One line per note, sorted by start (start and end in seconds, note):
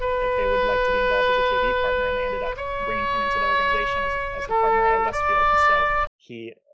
0.00 2.55 B4
2.56 4.48 C#5
4.49 5.12 A4
5.12 6.07 D5